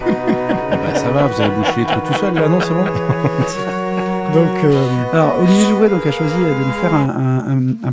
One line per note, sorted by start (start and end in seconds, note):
0.00 0.57 B2
0.00 1.16 D#4
0.00 1.15 F#4
0.00 2.33 B4
0.60 1.19 C#3
1.19 2.35 D#3
1.19 2.37 F#4
1.19 3.54 B4
2.33 3.52 E3
2.33 3.54 G#4
2.33 4.69 C#5
3.53 4.70 F#3
3.53 5.90 F#4
3.53 4.71 A#4
4.71 5.88 B3
4.71 7.06 B4
4.71 5.87 D#5
5.87 6.48 A#3
5.87 7.06 G#4
5.87 7.04 F5
6.48 7.06 G#3